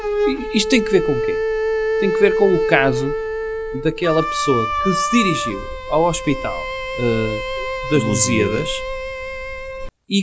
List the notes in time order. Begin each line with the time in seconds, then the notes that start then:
0.00 G#4
0.37 A4
4.03 D5
5.49 C5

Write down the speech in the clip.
isto tem que ver com quê? Tem que ver com o caso daquela pessoa que se dirigiu ao hospital uh, das Lusíadas. Lusíadas e